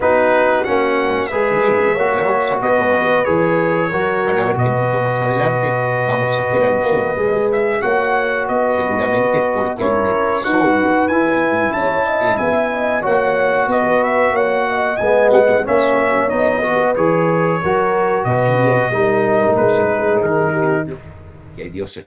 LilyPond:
<<
  \new Staff \with { instrumentName = "trumpet" } { \time 4/4 \tempo 4 = 92 b'4 fis''4 e''2 | dis''4 cis''2 dis''4~ | dis''2.~ dis''8 e''8 | fis''4 dis''2 cis''4 |
fis''4 gis''4 a''4 gis''4 | fis''4 dis''8 e''8 fis''4 gis''8 fis''8 | e''4 dis''4 cis''2 | dis''2 b'4 ais'4 | }
  \new Staff \with { instrumentName = "horn" } { \time 4/4 fis'2 b'4 cis''4 | b'2 ais'4 b'4~ | b'1 | cis''4 b'2 ais'4 |
b'2 cis''8 dis''8 e''8 dis''8 | cis''4 b'4 cis''8 dis''4. | cis''4. b'4. ais'4 | b'4 ais'4. gis'4 g'8 | }
  \new Staff \with { instrumentName = "trombone" } { \time 4/4 dis'4 cis'4 gis'4 fis'4~ | fis'4 gis'4 fis'2~ | fis'2. gis'4 | fis'2. e'4 |
fis'4 e'2. | fis'2. b4 | cis'4 dis'8 fis'8 gis'4 fis'4~ | fis'4 dis'2. | }
  \new Staff \with { instrumentName = "tuba" } { \time 4/4 b4 ais4 gis4 ais4 | b4 e4 fis4 b,4~ | b,2 b8 ais8 gis4 | ais4 b2 cis'4 |
dis'4 e'4 cis'4 b4 | ais4 b4 ais4 gis4 | ais4 b4 e4 fis4 | b,4 g4 gis4 dis4 | }
>>